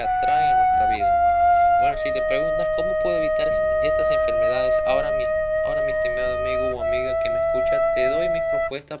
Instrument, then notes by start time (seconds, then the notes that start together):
flute
0.00 F#5
0.97 F5
1.91 D#5
6.77 E5